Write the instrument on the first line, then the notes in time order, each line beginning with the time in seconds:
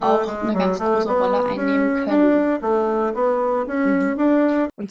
bassoon
0.00 A3
0.26 G#3
0.53 F#3
0.78 A3
1.06 B3
1.55 C#4
2.08 D4
2.61 A3
3.14 B3
3.66 C#4
4.16 D4